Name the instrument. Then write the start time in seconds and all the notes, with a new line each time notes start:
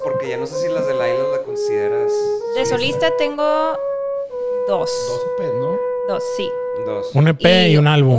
horn
0.00 C5
0.25 A#4
0.51 C5
1.45 G#4
2.39 A#4
2.84 B4
3.35 C#5
4.29 B4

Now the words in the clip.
Porque ya no sé si las de Laila la consideras. De solista tengo dos. Dos EPs, ¿no? Dos, sí. Dos. Un EP y, un álbum.